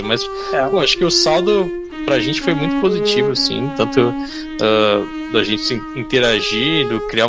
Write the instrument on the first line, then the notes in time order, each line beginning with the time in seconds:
viola
0.01 G4
0.94 F4
1.92 D#4
2.40 C#4
2.84 G#3
3.35 C#4
4.28 D#4
6.20 G#4